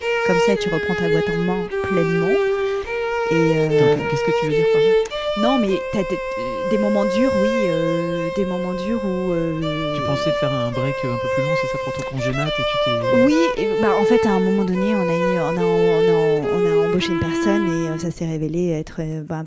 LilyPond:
\new Staff \with { instrumentName = "violin" } { \time 4/4 \tempo 4 = 106 ais'4 gis'2 g'4~ | g'4 ais'4. a'8 ais'4 | a'4 d''4 c''2~ | c''1~ |
c''4 d''2 c''4~ | c''4. d''16 e''16 d''4 c''8 b'8 | a'2 b'4. a'8~ | a'4 gis'4 e'2 | }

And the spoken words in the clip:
comme ça et tu reprends ta boîte en main pleinement. Et euh... qu'est-ce que tu veux dire par là? Non, mais t'as des moments durs, oui, euh, des moments durs où. Euh... Tu pensais faire un break un peu plus long, c'est ça pour ton congé mat et tu t'es. Oui, et, bah en fait à un moment donné, on a eu, on a, on a, on a embauché une personne et euh, ça s'est révélé être euh, bah, un